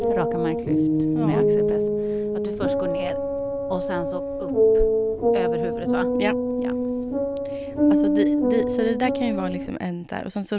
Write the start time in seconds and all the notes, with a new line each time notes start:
0.00 A#3
0.66 D#3
1.30 G#3
2.61 C#4
4.53 A3
5.21 A#3
5.84 B3
7.11 C#4
7.76 D4
8.41 B3
9.04 C#4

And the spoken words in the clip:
Raka marklyft Ja. med axelpress. Att du först går ner och sen så upp över huvudet va? Alltså det, det, så det där kan ju vara liksom en där och sen så